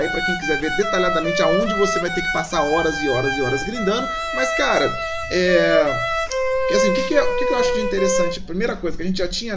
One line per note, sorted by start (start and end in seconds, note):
0.00 0.40 F#5
0.40 0.61 G5
0.62 0.82 F#5
0.82 1.23 E5
1.23 1.65 D5
1.65 2.04 E5
2.04 2.46 F#5
2.51 3.74 G5
3.74 5.42 E5
5.45 5.86 D5
5.86 6.28 E5
6.29 7.10 C5
7.10 7.94 B4
7.95 8.37 C5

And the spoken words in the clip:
aí para quem quiser ver detalhadamente aonde você vai ter que passar horas e horas e horas grindando. Mas, cara, é que assim, o que, que, é, o que, que eu acho de interessante? Primeira coisa, que a gente já tinha